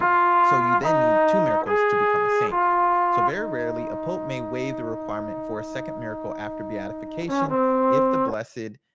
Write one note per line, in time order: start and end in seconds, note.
0.00 0.82 F4
0.82 1.66 D#4
1.66 2.50 G#4
2.50 3.33 F4
3.33 7.27 D#4
7.27 7.48 C#4
7.48 8.31 C4